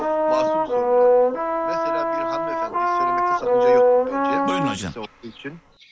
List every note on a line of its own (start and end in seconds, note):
0.00 0.68 D#4
0.68 1.34 B3
1.34 2.70 E4
2.73 3.41 F4
3.42 4.09 B3
4.09 4.77 C#4